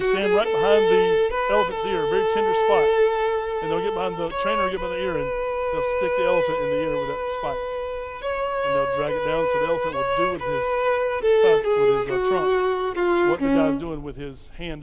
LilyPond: \new Staff \with { instrumentName = "violin" } { \time 4/4 \tempo 4 = 139 fis'8 gis'8 a'2 b'4 | a'1~ | a'2 cis''4 b'4~ | b'1~ |
b'2. cis''4~ | cis''4 b'2 cis''4 | b'2 a'4 gis'4 | fis'2 f'4 cis'4 | }